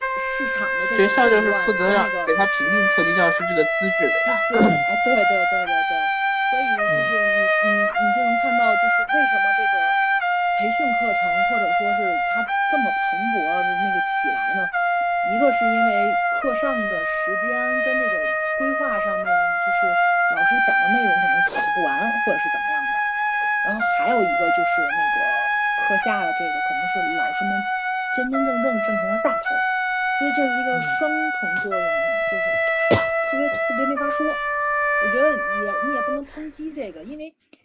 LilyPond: \new Staff \with { instrumentName = "trumpet" } { \time 4/4 \tempo 4 = 53 c''2 d''4 e''4 | f''4 g''4 dis''4 f''4 | g''4 f''2 g''4~ | g''4 f''4. dis''4.~ |
dis''4 f''4 g''4 gis''4~ | gis''4 f''4 gis''4 fis''4~ | fis''4 e''4 fis''2 | e''2 d''2 | }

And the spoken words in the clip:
市场的这个学校就是负责让给他评定特级教师这个资质的呀。就是哎，对对对对对，所以就嗯是你你你就能看到，就是为什么这个培训课程或者说是它这么蓬勃的那个起来呢？一个是因为课上的时间跟这个规划上面，就是老师讲的内容可能讲不完，或者是怎么样的。然后还有一个就是那个课下的这个可能是老师们真真正正挣钱的大头，所以这是一个嗯双重作用，就是哎呀，特别特别没法说。我觉得也你也不能抨击这个，因为